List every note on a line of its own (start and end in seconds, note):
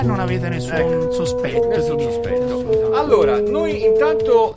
0.00 0.74 B2
0.74 1.50 B3
1.52 2.28 A#3
2.28 2.66 B3
2.66 3.04 A3
3.07 3.79 G#3
3.79 4.52 A3